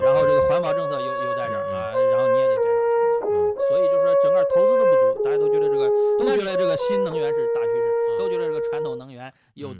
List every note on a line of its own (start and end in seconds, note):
0.00 0.64 C5
0.64 1.93 C#5
1.93 2.57 C5
2.57 3.21 A#4
3.23 3.55 G#4
3.56 4.49 C#5
4.49 5.13 C5
5.15 6.44 G#4
6.47 6.78 C#5
6.78 7.10 B4
7.11 9.04 A#4